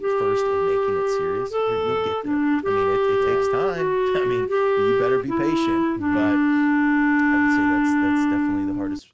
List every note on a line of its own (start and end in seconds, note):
0.00 1.50 G4
1.50 2.24 A4
2.24 2.61 D4
2.62 3.74 G4
3.74 4.48 F#4
4.48 5.23 G4
5.27 5.99 E4
5.99 8.99 D4